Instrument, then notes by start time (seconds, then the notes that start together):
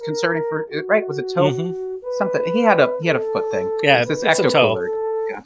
horn
0.00 A#4
0.70 F#4
2.02 B4
3.02 A4
4.04 B4
4.70 A4